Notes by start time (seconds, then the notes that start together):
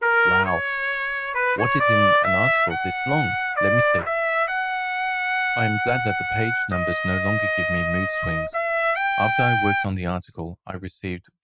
0.01 A#4
0.45 C#5
1.34 B4
1.58 C#5
1.79 D5
2.24 E5
2.70 F#5
3.55 D5
4.05 E5
4.47 F#5
6.70 D#5
8.53 E5
8.95 G5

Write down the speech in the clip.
wow, what is in an article this long? Let me see. I am glad that the page numbers no longer give me mood swings. After I worked on the article, I received